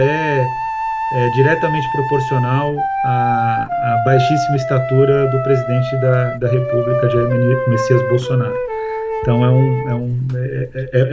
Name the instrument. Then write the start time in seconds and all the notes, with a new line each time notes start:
flute
0.00 A5
2.76 G5
3.67 F5
4.56 E5
6.43 D5
7.29 C5
8.23 B4
8.67 A4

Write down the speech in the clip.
é, é diretamente proporcional à, à, baixíssima estatura do presidente da, da República, Jair Messias Bolsonaro. Então, é, um, é, um, é, é,